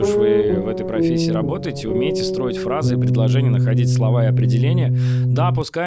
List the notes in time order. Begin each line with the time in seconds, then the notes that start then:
0.00 G#3
0.48 F#3
0.95 E3
1.40 C#3
1.87 F#3
2.81 B2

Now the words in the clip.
уж вы в этой профессии работаете, умеете строить фразы и предложения, находить слова и определения, да, пускай